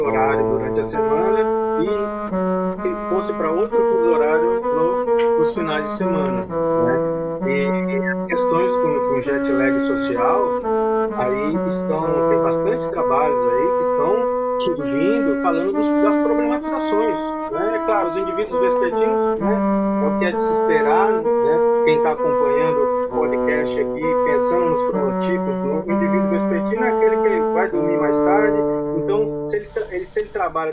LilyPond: \new Staff \with { instrumentName = "bassoon" } { \time 4/4 \tempo 4 = 65 a,4 a4 gis8 fis8 gis4 | ais4 b8 ais8 gis8 fis8 e4 | fis4 b4 cis'4 b8 a8 | gis8 fis8 e4 b2 |
cis'4 d'4 dis'4 e'4 | b8 a8 g4 a4 ais4 | b4 b,4 b4 fis4 | g4 a4 d2 | }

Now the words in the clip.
horário durante a semana e fosse para outro fuso horário no, nos finais de semana, né? E as questões com, com jet lag social aí estão tem bastante trabalhos aí que estão surgindo falando dos, das problematizações, né? É claro, os indivíduos vespertinos, né? É o que é de se esperar, né? Quem está acompanhando podcast aqui pensando nos cronotipos, no indivíduo vespertino é aquele que vai dormir mais tarde, então se ele, ele, se ele trabalha